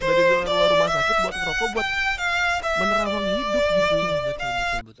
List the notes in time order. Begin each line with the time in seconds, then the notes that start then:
0.00 C5
0.46 D5
0.87 E5
1.31 F#5
1.76 G5
2.18 F5
2.62 E5
3.05 D5
4.39 F5